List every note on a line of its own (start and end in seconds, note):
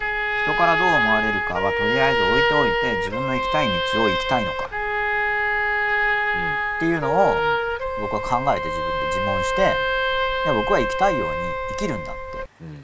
0.00 1.54 G#4
1.54 3.10 A#4
3.11 4.67 C5
4.71 7.01 G#4
7.01 7.79 A#4
7.79 12.46 C5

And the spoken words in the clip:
人からどう思われるかはとりあえず置いておいて自分の行きたい道を行きたいのか、うん、っていうのを僕は考えて自分で自問して、うんや僕は生きたいように生きるんだって